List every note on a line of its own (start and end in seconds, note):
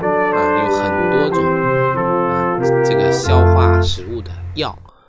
0.00 0.65 F#3
0.00 1.30 D4
0.00 0.65 A4
0.00 0.32 D5
0.32 0.64 C5
0.64 0.97 G3
0.64 1.94 G4
0.64 1.29 B4
0.98 1.30 F3
1.31 1.63 E3
1.31 2.58 C4
1.31 1.96 C5
1.63 1.94 C3
1.94 2.57 F3
1.94 2.91 F4
1.94 2.60 A4
2.57 3.21 C3
2.57 3.23 A#3
2.57 3.24 G4
2.91 3.23 E4
3.24 3.89 F2
3.24 3.89 A3
3.24 3.88 F4
3.24 3.89 F4